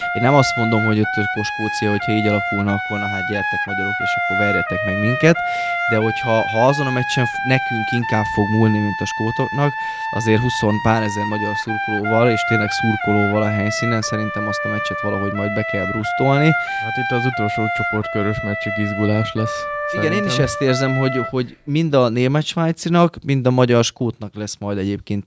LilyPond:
\new Staff \with { instrumentName = "trumpet" } { \time 4/4 \tempo 4 = 90 f''4. fis''8 gis''4 f''4 | fis''4 gis''8 fis''8 f''4 dis''4 | f''4 g''4 gis''4 g''4 | a''1 |
ais''4 a''8 g''8 f''4 g''8 f''8 | e''4 d''2 e''4 | f''4 g''4 f''4 e''4~ | e''4 d''2 e''4 | }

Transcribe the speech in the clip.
Én nem azt mondom, hogy ott akkor Skócia, hogyha így alakulna, akkor na hát gyertek magyarok, és akkor verjetek meg minket, de hogyha ha azon a meccsen nekünk inkább fog múlni, mint a skótoknak, azért 20 pár ezer magyar szurkolóval, és tényleg szurkolóval a helyszínen, szerintem azt a meccset valahogy majd be kell brusztolni. Hát itt az utolsó csoportkörös meccsig izgulás lesz. Igen, én is szerintem. ezt érzem, hogy, hogy mind a német svájcinak, mind a magyar skótnak lesz majd egyébként